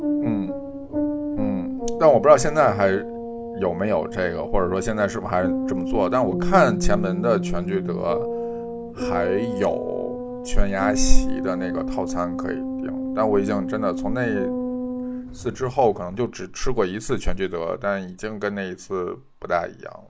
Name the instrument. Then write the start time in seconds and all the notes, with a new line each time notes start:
tuba
0.00 D4
0.45 C#4
0.92 D4
1.36 C4
1.78 A#3
5.41 C4
6.28 F3
8.06 A#3
8.98 B3
10.78 C4
14.32 B3